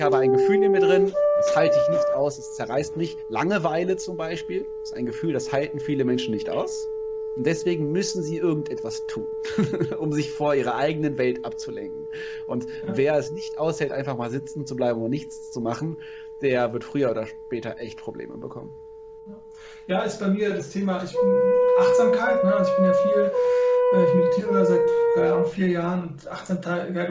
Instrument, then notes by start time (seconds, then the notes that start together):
horn
0.00 G4
1.13 D5
2.26 A4
21.13 B4
22.23 C#5
23.32 B4
24.44 A#4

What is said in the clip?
habe ein Gefühl in mir drin, das halte ich nicht aus, es zerreißt mich. Langeweile zum Beispiel ist ein Gefühl, das halten viele Menschen nicht aus. Und deswegen müssen sie irgendetwas tun, um sich vor ihrer eigenen Welt abzulenken. Und ja. wer es nicht aushält, einfach mal sitzen zu bleiben und nichts zu machen, der wird früher oder später echt Probleme bekommen. Ja, ist bei mir das Thema ich bin Achtsamkeit. Ne? Also ich bin ja viel ich meditiere seit äh, vier Jahren und Achtsamkeit